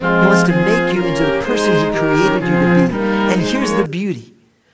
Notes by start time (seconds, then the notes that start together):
0.00 F3 G#3 C4 F4
0.48 C4 F4 G#4
0.95 A#3 C#4 A#4
1.20 G4
1.44 G#3 D#4 G#4 C5
1.92 D#3 G4 A#4
2.19 C#4
2.40 F3 C4 F4 G#4
2.90 G3 A#3 D#4 A#4
3.37 G#3 C5
3.59 A#3 C#5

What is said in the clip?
He wants to make you into the person He created you to be. And here's the beauty